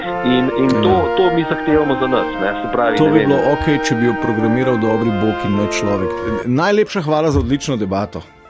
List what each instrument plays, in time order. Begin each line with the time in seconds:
0.00 bassoon F3, clarinet F4, oboe A4, flute F5
0.45 bassoon A#3, oboe A#4, flute D5
0.93 flute F5
1.38 bassoon D#4, clarinet D#4, flute G5
1.66 bassoon D4
1.83 bassoon C4, oboe C5
2.10 bassoon A#3
2.32 bassoon G#3, flute F5
2.76 bassoon A#3, clarinet D4, oboe A#4
3.21 bassoon D#3, clarinet D#4, flute G5
4.15 bassoon D#4
4.36 bassoon D4
4.60 bassoon C4, oboe C5
4.83 bassoon A#3
5.04 bassoon G#3, clarinet F4, flute F5
5.50 bassoon A3, flute D#5
5.98 bassoon A#3, oboe A#4, flute C#5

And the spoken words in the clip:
In, in to, Ja. to mi zahtevamo za nas. Ne, pravi, To ne bi vem, bilo ok, če bi jo programiral dobri bog in ne človek. Najlepša hvala za odlično debato.